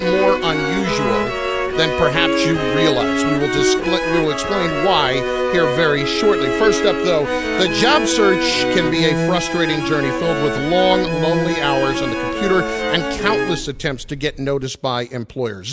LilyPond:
<<
  \new Staff \with { instrumentName = "violin" } { \time 4/4 \tempo 4 = 141 b'4 fis''4 e''2 | dis''4 cis''4 dis''4 e''4 | fis''4 gis''4 e''2 | dis''2 e''2~ |
e''4 fis''4 gis''4 fis''4~ | fis''4 gis''2. | fis''2 gis''2~ | gis''4 fis''2 gis''4 | }
  \new Staff \with { instrumentName = "violin" } { \time 4/4 fis'2 b'4 cis''4 | b'4 gis'2. | fis'4 b'4 cis''2 | b'2 gis'2~ |
gis'4 b'2.~ | b'2. cis''4~ | cis''4 b'2. | cis''2 c''8 cis''8 gis'4 | }
  \new Staff \with { instrumentName = "viola" } { \time 4/4 dis'4 cis'4 gis'4 fis'4~ | fis'4 e'4 dis'4 cis'4 | fis'4 e'8 fis'8 gis'4 fis'4~ | fis'2 e'2~ |
e'4 dis'4 e'2 | dis'4 e'2.~ | e'4 dis'4 e'2~ | e'2 dis'8 cis'8 dis'4 | }
  \new Staff \with { instrumentName = "cello" } { \time 4/4 b4 ais4 gis4 ais4 | b4 cis'4 c'4 cis'4 | dis'4 e'8 dis'8 cis'8 b8 ais4 | b2 cis'2~ |
cis'4 b8 a8 gis8 a8 b4 | b,4 e4 e'8 dis'8 cis'8 b8 | a4 b4 e4 e'8 dis'8 | cis'8 b8 a2 c4 | }
>>